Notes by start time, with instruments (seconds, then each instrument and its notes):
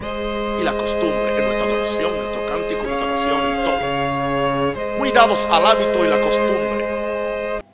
0.00 cello G#3, viola G#4, violin C5 D#5
2.83 cello C#4, violin C#5 F5
3.56 violin C5
3.80 cello C#3, violin C#5
4.74 cello G#3, violin C5 D#5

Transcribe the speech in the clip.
y la costumbre en nuestra adoración, en nuestro cántico, en nuestra oración, en todo. Muy dados al hábito y la costumbre.